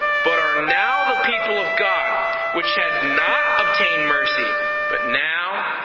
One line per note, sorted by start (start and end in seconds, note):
0.00 0.64 D5
0.66 1.31 G5
1.31 2.61 E5
2.61 5.17 D5